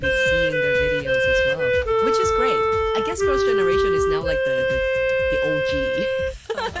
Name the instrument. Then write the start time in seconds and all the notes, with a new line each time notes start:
clarinet
0.02 C5
0.51 B4
1.04 C5
1.57 B4
1.85 A4
3.17 G4
4.22 C5